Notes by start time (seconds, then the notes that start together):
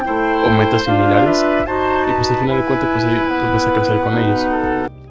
0.00 E4 C5 G5
0.07 A3
0.85 D4 F4 F5
1.25 B4 E5
1.66 D#4 F#4 C5 A5
2.07 B4
2.46 E4 G#5
3.27 B3 F#5
4.08 B2 D#4
4.50 A4